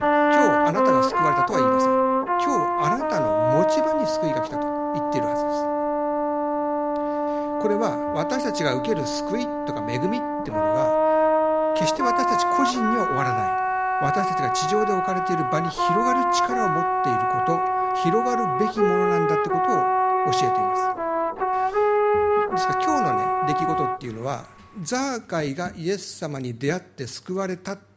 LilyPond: \new Staff \with { instrumentName = "trombone" } { \time 4/4 \tempo 4 = 80 d'4 c'8 f'8 c'4 f'4 | dis'2 d'2~ | d'1~ | d'2 dis'2 |
f'4 fis'2.~ | fis'4 f'4 fis'2~ | fis'4 gis'4 fis'2 | e'8 fis'8 gis'4 fis'2 | }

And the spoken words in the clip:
今日あなたが救われたとは言いません。今日あなたの持ち場に救いが来たと言っているはずです。これは私たちが受ける救いとか恵みってものが決して私たち個人には終わらない。私たちが地上で置かれている場に広がる力を持っていること広がるべきものなんだってことを教えています。ですから今日のね出来事っていうのはザーカイがイエス様に出会って救われたっ